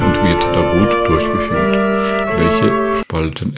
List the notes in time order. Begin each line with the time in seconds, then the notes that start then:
0.00 D4 F4 A4 D5
0.39 C4
0.77 A#3 D5
1.14 A3
1.50 G3 A#4 E5
2.25 A3 A4 C#5
2.65 G4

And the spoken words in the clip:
und wird da gut durchgeführt, welche Spalten